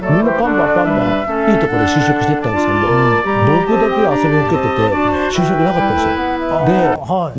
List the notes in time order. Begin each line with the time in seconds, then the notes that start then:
0.00 F#3 A3 A4 D5
0.19 E3 C5
0.26 G4
0.42 D3 D4 F#4 D5
0.84 G3 B4 E5
1.26 A3 C#4 A4
1.67 D3 D4 F#5
2.40 D5 A5
2.51 D4 F4
2.83 A#3
3.22 G3 G4 A#5
3.66 C4 D#5 A5
3.90 G5
4.09 D4 D5 A#5
4.31 A5
4.51 C4 D#5
4.90 D4 F#4 D5
5.11 C5
5.32 E4 B4 G5
5.76 G3 E4
5.94 A3
6.14 B3 F#5
6.39 E5
6.59 D#4 F#5
6.81 A4